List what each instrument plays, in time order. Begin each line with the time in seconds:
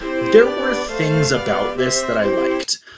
0.00 cello C4, viola E4, violin G4 C5
0.43 cello B3, viola D4, violin D5
0.87 cello A3, viola A4, violin C5 F5
1.31 cello B3, viola G4, violin D5
1.74 cello C4, violin C5 E5
2.19 viola E4, violin G4 C5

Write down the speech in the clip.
there were things about this that I liked.